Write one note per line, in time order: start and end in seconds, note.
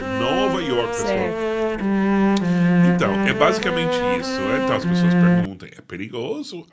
0.00 0.58 C4
0.58 1.18 A#3
1.18 1.79 A3
1.80 2.40 G3
2.40 3.01 F3
3.01 3.31 G3
3.32 3.61 A3
3.61 4.20 B3
4.20 4.81 C4
4.83 5.43 F3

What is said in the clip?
Nova York, pessoal. Certo. Então, é basicamente isso. Então as pessoas perguntam: é perigoso?